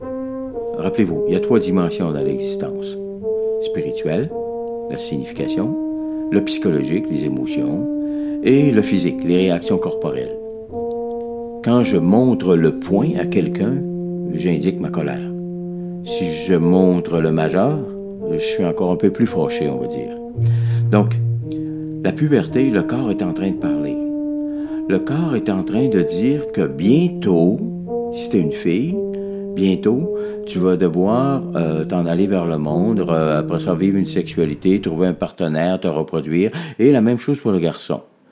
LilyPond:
\new Staff \with { instrumentName = "tuba" } { \time 4/4 \tempo 4 = 56 c'8 ais8 gis4 g4 a4 | ais4 dis'2 d'4 | c'4 a4 ais4 c'4 | f2. ais8 a8 |
g4 a4 ais4 ais,4 | dis4 dis'4 d'4 dis'4 | a4 f4 ais8 gis8 g4 | gis8 fis8 f4 fis8 f8 dis4 | }